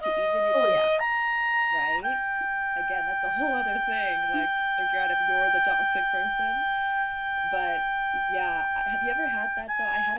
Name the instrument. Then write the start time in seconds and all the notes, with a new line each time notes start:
clarinet
0.00 D#5
0.99 A#5
2.02 G5
9.67 G#5